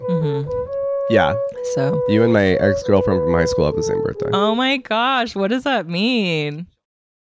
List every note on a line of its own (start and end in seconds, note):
0.00 0.21 B4
0.21 0.43 A4
0.46 0.65 B4
0.65 1.52 C#5
1.53 2.40 B4
2.42 2.82 C#5
2.82 3.69 B4
3.69 4.12 A4
4.14 4.58 G#4